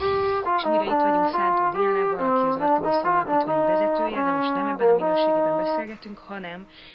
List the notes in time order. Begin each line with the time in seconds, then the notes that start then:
0.00 G4
0.45 F4
0.63 D#4
0.89 D4
1.33 F4
1.74 G4
2.18 C4
2.59 D4
2.84 D#4
3.04 F4
3.26 D4
3.46 D#4
4.14 C#4
4.78 A#3
4.99 D#4